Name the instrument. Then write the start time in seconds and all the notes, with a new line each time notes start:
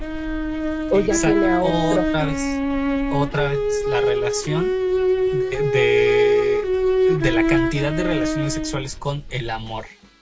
viola
0.00 D#4
1.09 E4
1.63 D#4
2.18 C#4
3.32 G#4
4.44 F#4
5.54 G#4
6.63 F#4
7.19 E4
7.74 D#4